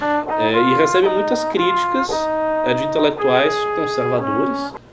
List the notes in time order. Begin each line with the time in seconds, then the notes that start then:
0.00 D4
0.29 D#4
0.53 F4
1.03 D#4
1.56 F4
2.11 D#4
3.18 G#4
4.19 C#4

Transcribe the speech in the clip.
É, e recebem muitas críticas é, de intelectuais conservadores